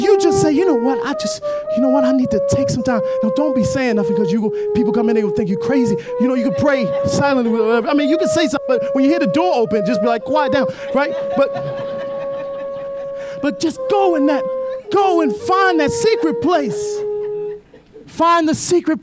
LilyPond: \new Staff \with { instrumentName = "horn" } { \time 4/4 \tempo 4 = 109 g'4 ais'4 dis''8 d''8 dis''4 | cis''4 c''2 ais'4 | gis'2 ais'4 b'8 cis''8~ | cis''4. ais'8 b'16 cis''16 dis''4 cis''8~ |
cis''4. dis''4 c''4 cis''8~ | cis''1~ | cis''4 c''2 gis'4 | ais'2 gis'2 | }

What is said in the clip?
you just say, you know what, I just, you know what, I need to take some time. Now, don't be saying nothing because you go, people come in, they will think you're crazy. You know, you can pray silently. Whatever. I mean, you can say something, but when you hear the door open, just be like, quiet down, right? But, but just go in that, go and find that secret place. Find the secret